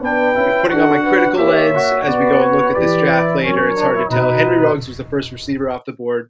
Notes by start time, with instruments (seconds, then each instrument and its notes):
0.00 tuba B3, trombone D4, horn B4, trumpet G5
0.34 tuba C#4, trombone E4
0.68 tuba D4, trombone F#4, horn A4, trumpet F#5
1.03 horn B4
1.36 tuba A#3, trombone G4, horn C#5, trumpet E5
1.74 trombone F#4
2.04 tuba B3, horn B4, trumpet D5
2.40 trumpet C#5
2.73 tuba E3, trombone G4, trumpet D5
3.08 trombone E4
3.41 tuba F#3, trombone C#4, horn A#4, trumpet C#5
3.76 trombone D4
3.93 trombone E4
4.08 tuba B2, trombone D#4, horn F#4, trumpet B4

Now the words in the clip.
you're putting on my critical lens as we go and look at this draft later. It's hard to tell. Henry Ruggs was the first receiver off the board.